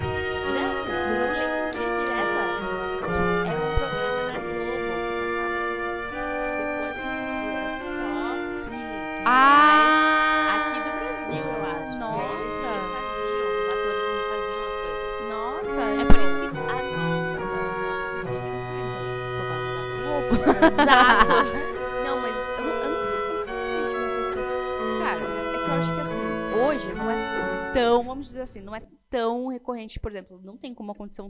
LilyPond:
<<
  \new Staff \with { instrumentName = "oboe" } { \time 4/4 \tempo 4 = 69 dis''2 d''4 dis''8 f''8 | fis''4 f''2 g''4~ | g''4 f''4 g''2~ | g''2 dis''2~ |
dis''2 f''4 fis''4 | cis''4 dis''2. | cis''4 dis''4 e''4 fis''8 e''8 | dis''4 e''4 cis''4 fis''4 | }
  \new Staff \with { instrumentName = "oboe" } { \time 4/4 ais'4 gis'4 ais'4. d''8 | dis''4 d''2. | c''4. ais'2~ ais'8~ | ais'2 c''2~ |
c''2 cis''4 b'4 | ais'4 b'2. | cis''4 b'2 cis''4 | b'2. a'4 | }
  \new Staff \with { instrumentName = "horn" } { \time 4/4 fis'4 f'8 dis'8 f'4 fis'8 gis'8 | ais'8 b'8 f'2 d'4 | dis'4 f'4 dis'2~ | dis'2. gis'4~ |
gis'2. fis'4~ | fis'1~ | fis'2 gis'4 fis'4~ | fis'4 e'2 cis'4 | }
  \new Staff \with { instrumentName = "double bass" } { \time 4/4 dis'8 cis'8 b4 ais8 gis8 fis8 f8 | dis8 gis8 ais2 b4 | c'4 d'4 dis'2~ | dis'4 dis4 gis2~ |
gis2 cis'4 dis8 e8 | fis4 b,2 b4 | ais4 b4 ais8 gis8 ais4 | b8 a8 gis8 e8 a8 gis8 a8 fis8 | }
>>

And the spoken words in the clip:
Linha direta? Que Você é não lembra do linha direta? Era um programa na Globo que passava assim depois de tudo, era só crimes reais Ah! aqui do Brasil, eu acho. Nossa! E aí eles refaziam, os atores refaziam as coisas. Nossa, É então, por isso que a nossa geração gosta tanto de true crime também. Por causa da Globo. Exato. Não, mas eu não, eu não sei por, que a gente gosta tanto. Cara, é que eu acho que assim, hoje não é tão, vamos dizer assim, não é tão recorrente, por exemplo, não tem como acontecer um